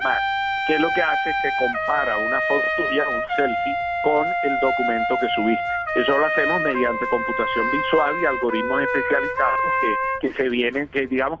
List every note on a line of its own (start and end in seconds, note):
0.00 1.74 G5
1.74 3.26 D#5
3.28 5.86 F5
5.86 6.73 D#5
6.74 8.48 C5
8.48 9.35 B4
9.36 10.23 C5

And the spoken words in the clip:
Match, que lo que hace es que compara una foto tuya, un selfie, con el documento que subiste. Eso lo hacemos mediante computación visual y algoritmos especializados que, que se vienen, que digamos